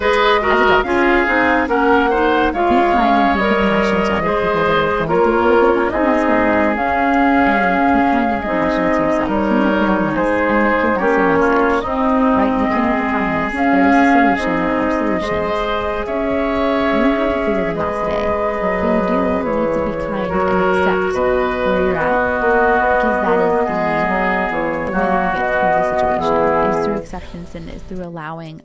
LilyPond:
<<
  \new Staff \with { instrumentName = "flute" } { \time 4/4 \tempo 4 = 71 dis''4 f''4 fis''4 f''4 | dis''2 cis''4 dis''4 | f''2 dis''4 cis''4 | c''4 cis''4 dis''2 |
f''4 dis''2 e''4~ | e''4 dis''2 cis''4~ | cis''4 dis''2.~ | dis''4 cis''4 dis''4 gis'4 | }
  \new Staff \with { instrumentName = "oboe" } { \time 4/4 b'8 ais'8 gis'4 ais'8 c''8 cis''4~ | cis''4 c''4 ais'4 gis'4~ | gis'2. ais'4 | gis'4 g'8 f'8 dis'4 gis'4~ |
gis'2 c''4 cis''4~ | cis''4 b'2. | ais'4 b'4 fis'2 | gis'4. fis'4. e'4 | }
  \new Staff \with { instrumentName = "clarinet" } { \time 4/4 gis'8 fis'8 f'8 dis'8 cis'8 dis'8 f'8 cis'8 | ais'4 gis'4 f'4 dis'4 | cis'2 dis'2~ | dis'4 cis'4 c'2 |
cis'4 dis'4 gis'2~ | gis'1 | fis'2 b2~ | b4. ais8 b2 | }
  \new Staff \with { instrumentName = "bassoon" } { \time 4/4 gis4 cis'8 c'8 ais4 gis4 | g4 gis4 ais4 c'4 | cis'2 c'4 g4 | gis4 ais4 c'4 gis4 |
cis'4 c'4 gis4 cis'4~ | cis'4 gis4 fis4 e4 | fis4 b,4 b8 ais8 b8 ais8 | gis8 fis8 e8 fis8 b,4 e4 | }
>>